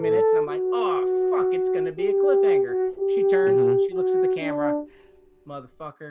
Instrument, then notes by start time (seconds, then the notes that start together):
horn
0.00 A4
0.46 F#4
1.96 G4
2.67 F#4
2.97 G4
3.90 F#4
4.39 D4